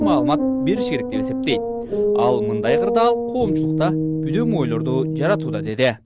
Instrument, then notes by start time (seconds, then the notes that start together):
tuba
0.00 D4
0.38 C4
0.74 B3
1.12 C4
1.49 A#3
1.90 G#3
2.64 A#3
3.41 D#3